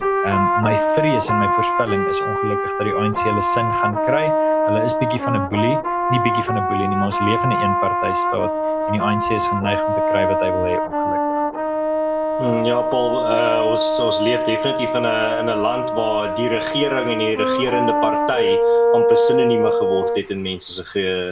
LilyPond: \new Staff \with { instrumentName = "trombone" } { \time 4/4 \tempo 4 = 95 g'8 f'8 dis'4 f'4 g'4~ | g'4 f'4~ f'16 dis'4.~ dis'16~ | dis'16 cis'8 dis'8 f'4 fis'4 f'8.~ | f'4~ f'16 dis'4 f'4 dis'8.~ |
dis'4~ dis'16 d'4 dis'4.~ dis'16~ | dis'1~ | dis'2.~ dis'8 c'8 | d'4 ais2. | }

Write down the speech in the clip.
Ehm um, my vrees en my voorspelling is ongelukkig dat die ANC hulle sin gaan kry. Hulle is bietjie van 'n boelie, nie bietjie van 'n boelie nie, maar ons leef in 'n eenpartytjie staat en die ANC is geneig om te kry wat hy wil hê ongelukkig. Mm, ja, Paul, uh, ons ons leef definitief in 'n in 'n land waar die regering en die regerende party amper sinonieme geword het in mense se